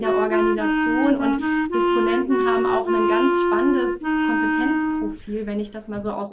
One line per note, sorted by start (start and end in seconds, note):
0.00 0.28 F#4
0.28 0.56 F4
0.56 1.14 D#4
1.14 1.38 C#4
1.38 1.67 D#4
1.69 2.26 F4
2.26 2.83 F#4
2.83 3.97 F4
4.00 5.14 D#4